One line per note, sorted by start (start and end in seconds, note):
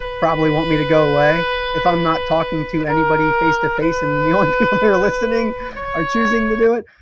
0.00 2.86 B4
2.88 3.81 A#4
3.81 5.71 B4
5.75 6.67 C#5